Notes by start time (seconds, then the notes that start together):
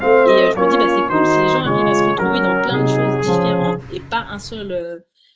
0.00 A3 C4 C5 F5
0.27 D#5
0.56 A#3 C#4 F4 C#5
1.09 D#3 D#4 F#4 C5
1.63 C#3 G#3 F4 C#5
2.18 F#3 C#4 A#4
2.70 C3 D#4 G#4
3.23 C#3 F3 C#4